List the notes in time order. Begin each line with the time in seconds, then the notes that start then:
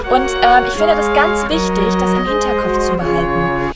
0.00 A#3 F#4 C#5 F#5
0.74 G#3 G#4 F5
1.48 F#3 A#4 D#5
2.25 G#3 G#4 C5
2.62 F#4
2.98 C#3 F4 G#4 C#5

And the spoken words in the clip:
Und ähm, ich finde das ganz wichtig, das im Hinterkopf zu behalten.